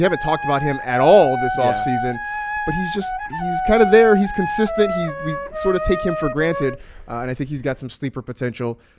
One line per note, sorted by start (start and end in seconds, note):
0.00 0.84 G#5
0.84 2.12 F#5
2.12 2.97 G#5
2.99 3.17 F#5
3.17 3.28 G#5
3.31 3.38 A5
3.38 4.23 F#5
4.23 4.66 G#5
4.66 5.07 E5
5.07 5.49 C#5
5.51 6.36 D#5
6.36 6.79 C#5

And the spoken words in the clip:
haven't talked about him at all this Yeah. offseason. But he's just, he's kind of there. He's consistent. He's, we sort of take him for granted. Uh, and I think he's got some sleeper potential.